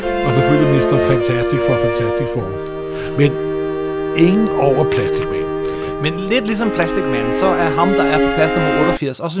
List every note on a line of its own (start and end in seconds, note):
0.00 1.18 A3
0.00 2.37 F4
0.00 1.20 C5
0.00 0.59 F5
0.59 1.19 D#5
1.18 2.38 A#3
1.18 6.58 A#4
1.18 2.39 D5
2.37 6.59 D#3
2.37 6.57 G4
2.37 7.77 D#5
6.58 7.76 C4
6.58 7.79 D#4
6.58 8.97 G#4
7.76 8.36 C#4
7.76 8.39 C#4
7.76 8.96 F5
8.39 8.97 C4
8.39 8.97 D#4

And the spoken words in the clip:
og selvfølgelig Mr. Fantastic for Fantastic Four. Men ingen over Plastic Man. Men lidt ligesom Plastic Man, så er ham, der er på plads nummer 88, også